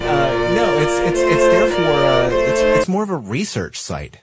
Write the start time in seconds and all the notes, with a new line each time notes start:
0.00 A#2 F4 A#4 D5
0.59 A#3
1.12 A3 C5
1.68 A#3 A#4 D5
2.29 A3 C5
2.57 D#4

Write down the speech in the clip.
uh, no, it's it's it's there for uh, it's it's more of a research site.